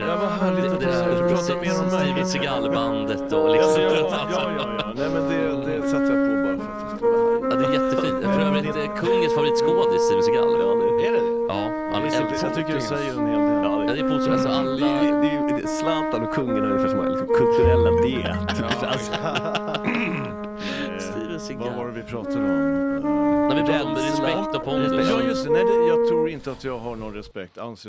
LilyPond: \new Staff \with { instrumentName = "bassoon" } { \time 4/4 \tempo 4 = 73 gis8 fis8 f4 fis4 cis4 | dis4 gis4 cis4 cis'4 | gis8 ais8 c'4 g8 gis8 ais4~ | ais2 dis'2 |
d'4 c'4 d'4 dis'4 | c'4 ais4 gis2~ | gis2. cis'4 | d'4 dis'4 c'4 ais4 | }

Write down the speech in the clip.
Det- Ja, vad härligt det- att det du säger det. Prata S- mer om mig. Steven Seagal-bandet och liksom. Alltså, jag har, ja, ja, ja. Nej men det, det satte jag på bara för att jag skulle vara här idag. Ja, det är jättefint. För övrigt, eh, kungens favoritskådis, Steven Seagal. Ja, det Är det det? Ja, han Jag tycker- älskar jag tycker det säger en hel del. Ja, Ja, det är på, alltså alla... Det, det, det, det, Zlatan och kungen har ungefär samma liksom, kulturella diet. alltså, Nej, Steven Seagal. vad var det vi pratade om? Uh, När vi pratar om respekt och pondus. Ja just det, nej det, jag tror inte att jag har någon respekt alls i